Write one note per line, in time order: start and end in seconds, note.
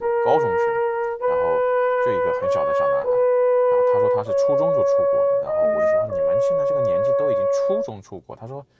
0.00 1.20 A#4
1.20 2.41 B4
2.41 3.01 C#5
3.04 4.25 B4
4.25 5.46 C#5
5.46 6.07 D#5
6.08 7.89 C#5